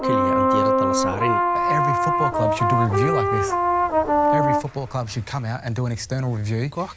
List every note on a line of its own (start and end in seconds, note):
0.00 1.15 C4
1.19 2.32 F4
2.32 2.59 D#4
2.59 2.87 F4
2.92 3.49 G4
3.49 3.90 F4
3.90 4.05 D#4
4.06 4.64 D4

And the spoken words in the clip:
keliya aan diiradda la saarin koox